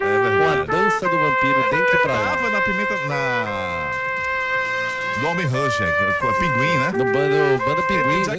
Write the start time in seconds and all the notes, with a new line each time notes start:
0.00 G4
0.68 A4
1.03 C5
1.72 B4
2.06 C5
3.10 B4
3.45 C5
5.53 D5
6.21 C5
6.92 G4
7.59 C5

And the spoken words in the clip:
É verdade. Com a dança do vampiro dentro e pra lá. Tava na pimenta. Na. Do Homem Rush, com a Pinguim, né? Bando, banda Pinguim. Ele já né?